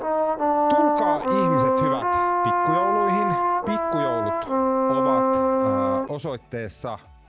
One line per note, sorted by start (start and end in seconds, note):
0.00 0.38 D#4
0.38 1.19 D4
1.22 2.01 C4
2.01 3.63 F4
3.65 4.46 E4
4.46 6.08 C4